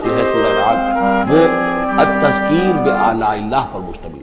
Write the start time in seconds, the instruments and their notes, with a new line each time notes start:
0.00 bassoon C4, clarinet G4, oboe C5, flute D#5
0.32 bassoon A#3
0.63 bassoon G#3, clarinet C4, flute F5
0.94 bassoon G3, oboe A#4
1.25 bassoon F3, oboe G#4, flute D5
1.87 bassoon G3, oboe G4
2.52 clarinet B3
2.84 oboe F4